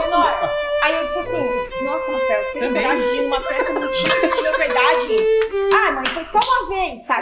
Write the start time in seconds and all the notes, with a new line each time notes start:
0.00 D5
1.25 B4
1.71 C5
2.54 B4
3.41 C5
4.65 B4
5.08 A4
5.50 G4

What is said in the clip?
menor. Aí eu disse assim, nossa, Rafael, tu teve Também. coragem de ir numa festa mentira que tinha verdade? Ah, mãe, foi só uma vez, tá?